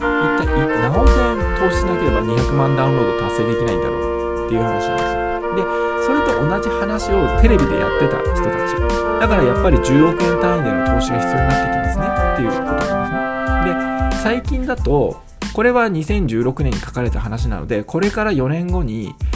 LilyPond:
<<
  \new Staff \with { instrumentName = "flute" } { \time 4/4 \tempo 4 = 133 ais'4. c''8 d''4 c''4~ | c''4 d''2.~ | d''2 f''2 | d''2.~ d''8 f''8~ |
f''8 dis''8 d''8 c''2 d''8~ | d''8 dis''4 c''4 d''4 e''8~ | e''8 f''2 d''4 c''8 | d''4 e''2. | }
  \new Staff \with { instrumentName = "oboe" } { \time 4/4 f'4 g'8 a'8 ais'4 a'4 | c''4 ais'2.~ | ais'2 c''2 | ais'2.~ ais'8 c''8~ |
c''8 ais'2 a'4 ais'8~ | ais'4. c''4 ais'8 a'8 g'8~ | g'8 a'2 g'4. | f'8 g'2.~ g'8 | }
  \new Staff \with { instrumentName = "clarinet" } { \time 4/4 d'4 dis'4 f'2~ | f'1~ | f'1~ | f'1~ |
f'8 g'2 f'4.~ | f'8 g'4 f'2 c'8~ | c'2~ c'8 b4 c'8~ | c'8 b8 c'2. | }
  \new Staff \with { instrumentName = "bassoon" } { \time 4/4 ais4 dis4 ais4 f4 | a4 ais2.~ | ais2 a2 | ais2.~ ais8 a8~ |
a8 g8 f8 dis4 f4 ais8 | a8 g4 a4 ais4 c'8~ | c'8 f2 g8 f8 e8 | d8 g8 c2. | }
>>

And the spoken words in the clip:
一体何億円投資しなければ200万ダウンロード達成できないんだろう っていう話なんですよ。でそれと同じ話をテレビでやってた人たち だからやっぱり10億円単位での投資が必要になってきますねっていうことなんですね。で最近だと これは2016年に書かれた話なのでこれから4年後に